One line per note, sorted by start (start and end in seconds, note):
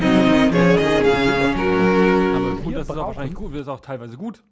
0.00 0.27 F#3
0.00 0.52 C4
0.00 0.51 D#4
0.00 0.51 D#5
0.27 0.50 D#3
0.50 0.76 F3
0.50 2.60 C#4
0.50 1.54 G#4
0.50 0.77 C#5
0.77 1.05 D#3
0.77 1.03 D#5
1.04 1.53 C#3
1.04 1.55 F5
1.53 2.56 F#3
1.53 2.59 F#4
1.53 2.59 A#4